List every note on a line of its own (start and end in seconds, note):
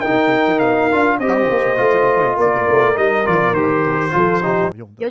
0.00 0.92 D#4
0.00 0.91 D#4
0.00 1.18 A#4
0.00 0.59 G5
0.59 1.18 F5
0.91 1.18 D4
0.91 1.20 F4
1.18 1.47 C4
1.18 1.76 G4
1.18 2.36 C5
1.18 2.37 D#5
1.50 1.79 A#3
1.76 2.37 A3
1.76 2.94 F4
2.36 2.66 A#3
2.36 4.12 A#4
2.36 2.97 D5
2.67 2.97 A3
2.94 3.26 G3
2.94 3.24 D#4
2.94 3.26 D#5
3.25 3.52 F3
3.25 3.54 F4
3.25 3.53 D5
3.52 4.11 D#3
3.52 4.10 G4
3.52 4.71 C5
4.10 4.72 F3
4.10 4.40 F4
4.10 4.42 A4
4.42 4.72 D#4
4.42 4.71 G4